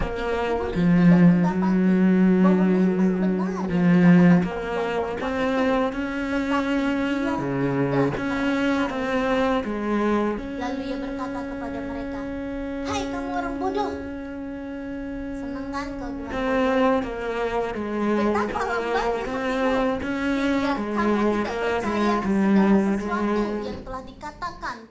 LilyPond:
\new Staff \with { instrumentName = "cello" } { \time 4/4 \tempo 4 = 81 ais4 f4 fis2~ | fis4 f4 ais4 c'4 | cis'2 cis4 cis'4 | c'4 gis4 cis'2~ |
cis'1~ | cis'2 c'4 ais4 | gis4 ais4 c'4 cis'4 | gis4 ais8 gis8 g4 gis4 | }